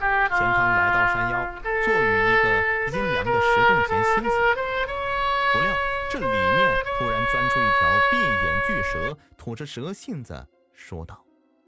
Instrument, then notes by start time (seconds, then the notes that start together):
oboe
0.00 G4
0.29 F4
1.64 A4
2.92 B4
3.25 A#4
3.88 A4
4.23 A#4
4.55 C5
4.87 C#5
6.20 C5
6.84 C#5